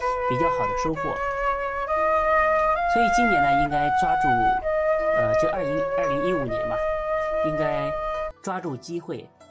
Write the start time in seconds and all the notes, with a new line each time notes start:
0.00 B4
0.95 C#5
1.87 D#5
2.75 F5
3.68 F#5
4.61 D#5
5.54 C#5
6.46 D#5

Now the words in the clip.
比较好的收获。所以今年呢，应该抓住，呃，就二零二零一五年嘛，应该。抓住机会，